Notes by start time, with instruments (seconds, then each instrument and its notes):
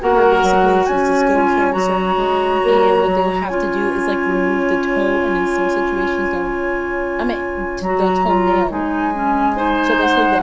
0.00 bassoon A#3, clarinet F#4, oboe A#4, flute F#5
0.42 bassoon F#3
0.86 bassoon C#4, oboe C#5, flute G#5
1.32 clarinet F4
1.71 bassoon F#3, clarinet F#4, flute A#5
2.16 bassoon G#3
2.63 bassoon A#3
3.06 bassoon F#3
3.47 bassoon C#4, clarinet F4, flute G#5
7.81 bassoon F#3, clarinet F#4, flute A#5
8.26 clarinet F4
8.69 bassoon G#3, clarinet D#4, flute G#5
9.14 clarinet C#4
9.55 clarinet D#4, oboe C5
10.00 flute F#5